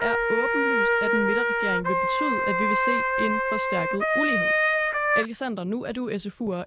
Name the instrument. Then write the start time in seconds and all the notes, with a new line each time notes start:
trumpet
0.00 A#4
1.84 C5
4.00 D#5
4.93 D5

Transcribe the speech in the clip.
er åbenlyst, at en midterregering vil betyde, at vi vil se en forstærket ulighed. Alexander, nu er du SFU'er.